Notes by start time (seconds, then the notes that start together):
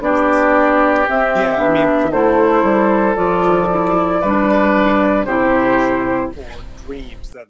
0.00 B3 D4 G4 D5
1.06 C4 E5
1.57 B3 D4
2.10 A3 E4 A4 C5
2.62 G3
3.15 F3 F4 D5
3.70 E4
4.20 G3 D4 B4
5.24 C3 E4 G4 C5